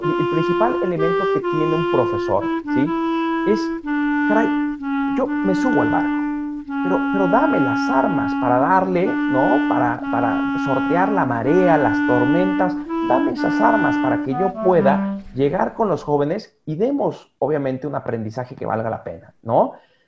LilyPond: \new Staff \with { instrumentName = "clarinet" } { \time 4/4 \tempo 4 = 126 f'2 g'4 f'4~ | f'4 e'8 d'8 e'2 | d'2 cis'4 d'4~ | d'2 cis'2~ |
cis'2. d'4~ | d'4 cis'2. | d'2. e'4 | d'2 b8 a8 g4 | }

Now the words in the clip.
Y el principal elemento que tiene un profesor, ¿sí? Es, caray, yo me subo al barco pero, pero dame las armas para darle, ¿no? Para, para sortear la marea, las tormentas, dame esas armas para que yo pueda llegar con los jóvenes y demos, obviamente, un aprendizaje que valga la pena, ¿no?